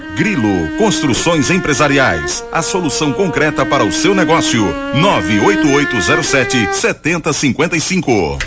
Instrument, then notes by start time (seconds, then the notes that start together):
cello
0.00 D#4
1.18 F4
2.32 A#3
3.43 D#4
4.54 C#4
5.13 D#4
5.67 F4
6.25 G4